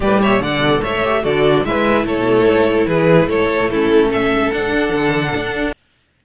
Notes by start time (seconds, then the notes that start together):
0.00 G3 G4 B4 D5
0.21 C#5 E5
0.39 D3 A4 D5 F#5
0.81 A3 C#5 E5
1.04 G4
1.22 D3 F#4 A4 D5
1.64 G#3 E4 B4 E5
2.04 A3 A4 C#5
2.86 E3 G#4 B4
3.27 A3 A4 C#5
3.70 C#4 E4 A4
4.09 A4 E5
4.52 D4 F#5
4.92 D3
5.35 D4